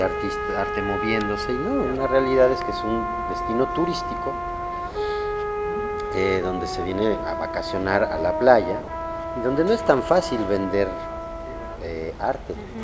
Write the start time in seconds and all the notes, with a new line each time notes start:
0.00 G#4
1.97 F4
4.94 G#4
6.41 F#4
6.89 E4
7.85 D#4
8.86 E4